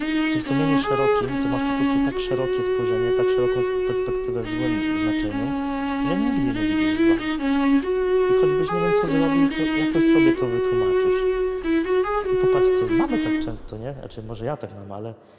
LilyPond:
\new Staff \with { instrumentName = "viola" } { \time 4/4 \tempo 4 = 142 dis'4 cis'4 gis'4 cis'4~ | cis'4 fis'2.~ | fis'2~ fis'8 dis'4.~ | dis'8 cis'2. dis'8~ |
dis'8 e'8 dis'8 cis'4 fis'4.~ | fis'8 gis'4 cis'4 dis'4 e'8~ | e'8 fis'2. e'8 | fis'8 gis'8 fis'4. e'8 dis'4 | }